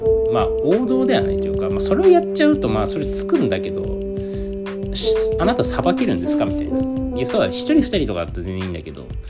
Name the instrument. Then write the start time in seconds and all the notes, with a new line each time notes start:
tuba
0.00 A3
0.84 G3
5.02 A3
5.41 B3
5.82 C4
6.24 D4
6.70 C4
7.10 B3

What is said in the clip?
まあ王道ではないというか、まあ、それをやっちゃうとまあそれつくんだけどあなたさばけるんですかみたいな。いやそうだ1人2人とかだったら全然いいんだけど